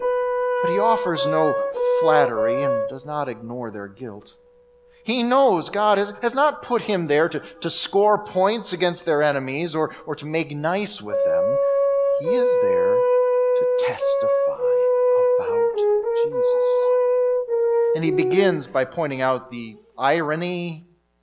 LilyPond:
\new Staff \with { instrumentName = "horn" } { \time 4/4 \tempo 4 = 103 b'2 cis''4 b'4 | cis''4 b'2.~ | b'1~ | b'1~ |
b'2. cis''4~ | cis''4 b'2. | cis''4 b'4. ais'8 gis'8 ais'8 | b'2 ais'4 fis'4 | }